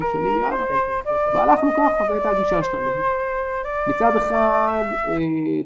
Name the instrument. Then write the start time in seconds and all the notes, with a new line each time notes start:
flute
0.00 A#4
0.51 C5
1.04 D5
1.56 D#5
2.08 D5
2.61 C5
3.64 D5
4.67 E5